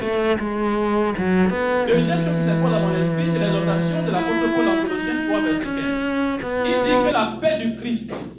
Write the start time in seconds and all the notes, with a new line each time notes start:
0.00 A3
0.39 G#3
1.18 F#3
1.49 B3
1.93 E3
4.15 E4
4.86 D#4
5.64 C#4
6.42 B3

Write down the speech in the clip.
des individus. Deuxième chose qui s'impose à mon esprit, c'est l'exhortation de l'apôtre Paul en Colossiens 3, verset 15. Il dit que la paix du Christ,